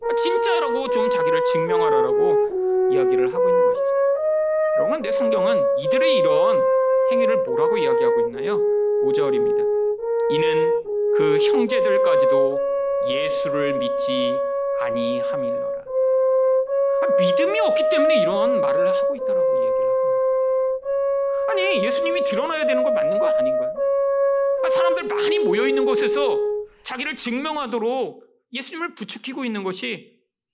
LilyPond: \new Staff \with { instrumentName = "horn" } { \time 4/4 \tempo 4 = 72 ais'4 b'4 a'8 gis'8 fis'4 | b'8 cis''8 dis''4 cis''4 c''4~ | c''4 ais'4 gis'2 | ais'4 gis'4 c''4 cis''4~ |
cis''2. c''4 | cis''4 dis''4 cis''4 c''4~ | c''4 cis''2 dis''4~ | dis''8 cis''4 c''8 gis'2 | }